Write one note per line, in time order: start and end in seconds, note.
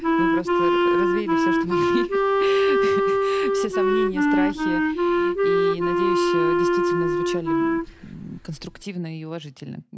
0.00 0.41 E4
0.44 1.24 F4
1.24 1.65 E4
1.67 2.08 F4
2.08 3.70 G4
3.70 4.11 F#4
4.11 4.52 D4
4.54 4.94 D#4
4.94 5.34 F4
5.34 5.76 G4
5.78 7.42 F4
7.42 7.83 E4